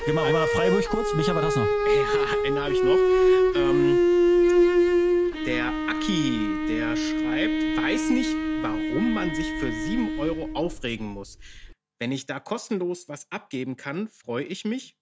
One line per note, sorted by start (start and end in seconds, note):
0.00 0.86 A#4
0.86 2.65 G#4
2.66 3.53 F#4
3.53 5.32 F4
5.33 10.71 D#4